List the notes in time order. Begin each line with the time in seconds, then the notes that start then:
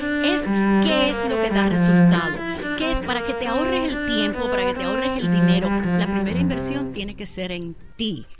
0.00 D4
0.45 G3
0.88 C4
1.09 A#3
1.30 A3
1.50 G3
1.70 F3
2.16 F4
2.37 E4
2.61 D4
2.80 C4
3.05 A#3
3.45 C4
3.92 D4
4.34 B3
4.75 C4
5.22 F3
5.62 G3
5.84 F3
6.05 G3
6.29 F2
6.49 C3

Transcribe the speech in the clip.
es qué es lo que da resultado. ¿Qué es para que te ahorres el tiempo, para que te ahorres el dinero? La primera inversión tiene que ser en ti.